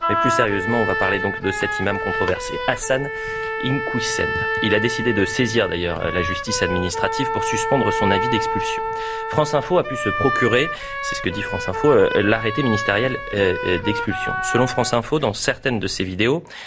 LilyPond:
\new Staff \with { instrumentName = "oboe" } { \time 4/4 \tempo 4 = 128 e'4 a'2 gis'4 | a'4 b'4 a'2~ | a'1~ | a'8. cis''4 b'4 a'4~ a'16~ |
a'1~ | a'4 d''2 cis''4 | b'4 a'8 b'8 cis''2~ | cis''8 b'4 ais'8 fis'2 | }